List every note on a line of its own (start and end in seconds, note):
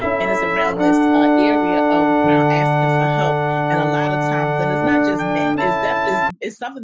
0.00 0.77 C#4
0.00 0.75 E4
0.00 6.30 A4
0.00 0.74 E5
0.77 5.57 D4
0.77 2.22 D4
0.77 5.18 F#5
2.22 4.81 D3
4.83 5.55 D4
5.18 5.55 G5
5.55 6.29 C#4
5.55 6.30 E4
5.55 6.30 A5